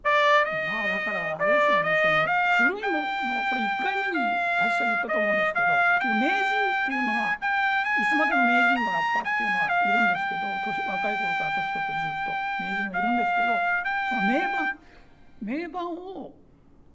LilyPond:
\new Staff \with { instrumentName = "trumpet" } { \time 4/4 \tempo 4 = 130 d''4 dis''2 d''4 | dis''4 f''4 g''2~ | g''4 f''2 dis''4 | f''4 g''2 gis''4 |
g''4 gis''4 f''4 ais''4 | gis''4 f''4 g''2~ | g''1 | f''2 g''2 | }